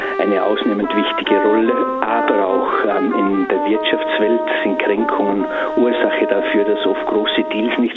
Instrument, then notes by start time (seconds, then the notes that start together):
trombone
0.00 G4
0.83 E4
1.25 D4
1.64 C4
2.06 D4
2.47 C4
2.68 G4
2.90 G#4
3.10 F4
3.32 G4
3.52 D4
3.72 D#4
4.98 D4
5.37 D#4